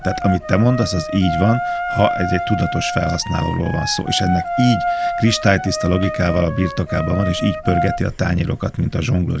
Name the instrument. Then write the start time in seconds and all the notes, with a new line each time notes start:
flute
0.00 F#5
0.19 F5
0.39 D#5
1.20 F5
3.21 A#5
3.62 G#5
4.03 F#5
4.43 F5
5.24 D#5
5.43 F5
5.55 F#5
5.65 D#5
6.45 C#5
6.86 D#5
7.62 F5